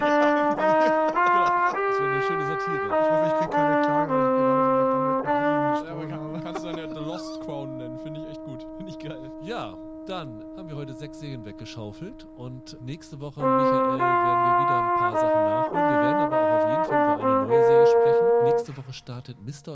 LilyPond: \new Staff \with { instrumentName = "trombone" } { \time 4/4 \tempo 4 = 103 d'4 dis'4 f'4 g'4~ | g'4 dis'4 d'4 c'4~ | c'4 d'4 dis'2~ | dis'1~ |
dis'1~ | dis'2. c'4 | f'2 dis'4 d'4 | dis'4 d'8 c'8 ais2 | }